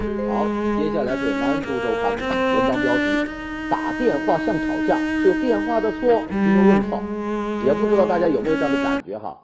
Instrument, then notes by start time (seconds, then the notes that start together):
cello
0.00 G#3
1.08 C#4
1.63 A#3
2.20 C4
2.73 D4
3.26 D#4
6.30 G3
6.81 G#3
8.47 C#4